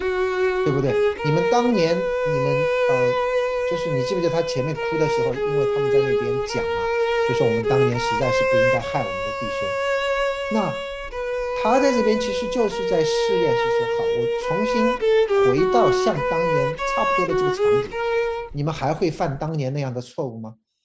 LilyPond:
\new Staff \with { instrumentName = "violin" } { \time 4/4 \tempo 4 = 104 fis'4. gis'8 ais'4 b'4~ | b'1~ | b'16 ais'4 gis'2 ais'8.~ | ais'4~ ais'16 gis'8 ais'8 c''4 cis''8.~ |
cis''2.~ cis''16 b'8.~ | b'2 ais'2~ | ais'4 b'4 a'8 g'8 fis'4 | b'4 cis''4 fis'8 gis'8 ais'4 | }